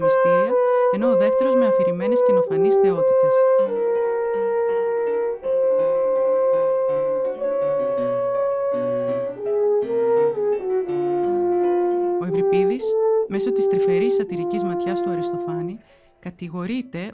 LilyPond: \new Staff \with { instrumentName = "horn" } { \time 4/4 \tempo 4 = 122 c''4 b'4 c''2 | b'4 g'4 c''4. ais'8~ | ais'2. c''4~ | c''2. cis''4~ |
cis''2. gis'4 | ais'4 gis'8 fis'8 f'2~ | f'4 g'4 a'4 g'4~ | g'4 f'2. | }